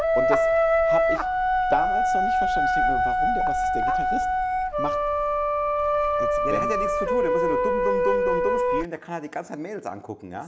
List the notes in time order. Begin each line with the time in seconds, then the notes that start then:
0.00 E5
1.19 F#5
4.72 D5
7.06 B4